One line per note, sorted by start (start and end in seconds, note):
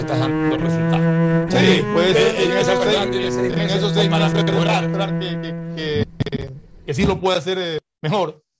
0.00 0.59 D#3
0.59 1.47 E3
1.48 1.78 F#3
1.78 2.07 G#3
2.09 2.34 A3
2.34 2.93 B3
2.95 3.51 B2
3.51 5.86 E3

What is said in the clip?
estás dando resultados. Sí, puede ser eh, en esa esos seis, tiene seis en meses esos seis para meses mejorar. demostrar que, que, que, que sí lo puede hacer eh, mejor